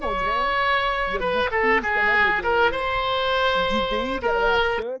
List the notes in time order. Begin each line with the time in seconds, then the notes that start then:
0.00 C#5
1.20 B4
1.51 A4
1.82 G#4
2.43 A#4
2.71 C5
4.22 A#4